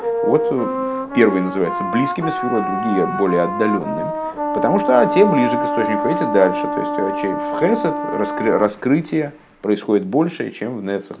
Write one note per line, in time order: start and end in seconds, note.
0.00 0.54 A#3
0.54 1.08 C4
1.08 1.62 C#4
1.63 2.17 F4
2.21 3.26 F#4
3.26 3.80 F4
3.81 4.34 D#4
4.34 8.71 D4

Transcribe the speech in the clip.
Вот э, первые называются близкими сферой, другие более отдаленными. Потому что а, те ближе к источнику, эти дальше. То есть э, в Хесед раскры, раскрытие происходит больше, чем в Нецах.